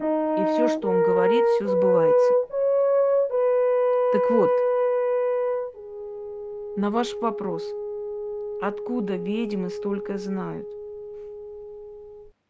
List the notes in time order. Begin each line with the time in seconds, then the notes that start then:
0.00 D#4
0.82 A#4
1.64 B4
2.50 C#5
3.30 B4
5.73 G#4